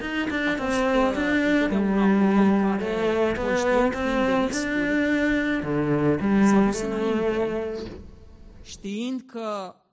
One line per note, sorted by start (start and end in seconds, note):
0.00 0.28 D#4
0.30 0.58 D4
0.58 1.14 C4
1.15 1.69 D4
1.69 2.79 G3
2.79 3.35 A3
3.36 3.92 B3
3.93 4.49 C4
4.52 5.63 D4
5.63 6.19 D3
6.20 6.73 G3
6.73 7.85 A3